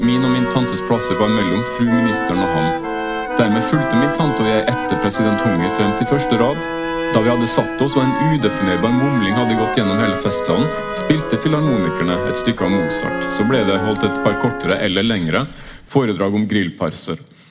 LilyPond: <<
  \new Staff \with { instrumentName = "flute" } { \time 4/4 \tempo 4 = 129 cis''2 dis''2 | e''8 fis''8 g''4 fis''2 | e''4 fis''2 e''4 | fis''2 gis''2~ |
gis''4 a''4 gis''2 | fis''4 e''4 dis''2 | cis''2 dis''4 b'4 | cis''4 a'4 gis'2 | }
  \new Staff \with { instrumentName = "oboe" } { \time 4/4 ais'2 b'2 | a'4 b'4 c''4 b'8 a'8 | g'4 c''4 b'8 a'8 g'4 | c''4 b'2.~ |
b'4 cis''4 dis''4 cis''4~ | cis''8 c''8 cis''4 b'2~ | b'4 ais'4 b'4 gis'4~ | gis'4. fis'8 f'2 | }
  \new Staff \with { instrumentName = "clarinet" } { \time 4/4 fis'1 | e'2. dis'4 | e'2 dis'4 e'4~ | e'4 dis'4 e'2~ |
e'2 dis'4 e'4 | fis'4 gis'2.~ | gis'4 fis'2 e'8 dis'8 | cis'1 | }
  \new Staff \with { instrumentName = "bassoon" } { \time 4/4 fis2 b2 | c'4 b4 a4 b8 c'8~ | c'8 b8 a4 b4 c'8 b8 | a4 b4 e2 |
e'4 cis'4 c'4 cis'4 | dis'4 cis'4 b8 ais8 gis8 fis8 | e8 cis8 fis4 b,4 e4 | f4 fis4 cis2 | }
>>